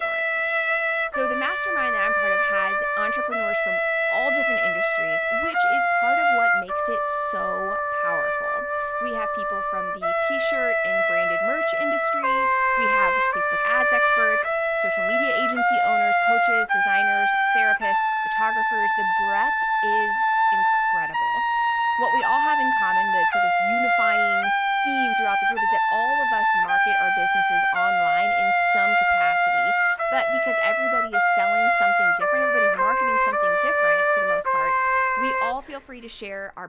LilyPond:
\new Staff \with { instrumentName = "trumpet" } { \time 4/4 \tempo 4 = 54 e''4 d''2 e''4~ | e''4 f''4 d''2~ | d''4 e''2 c''4 | d''4 e''4 f''4 g''4 |
a''2. ais''4 | a''4 f''4 g''4 a''4 | g''4 f''2 e''4 | f''4 d''8 c''8 d''4 c''4 | }